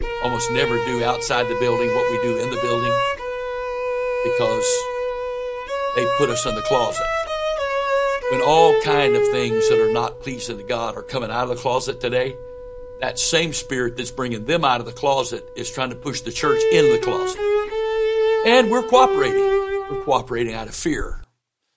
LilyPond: \new Staff \with { instrumentName = "violin" } { \time 4/4 \tempo 4 = 95 ais'2 b'2 | cis''4 b'2.~ | b'4 cis''4 dis''4 e''8 dis''8 | cis''4 b'8 a'8 gis'4 a'4 |
b'1~ | b'1~ | b'2 a'4 fis'8 gis'8 | a'2 g'2 | }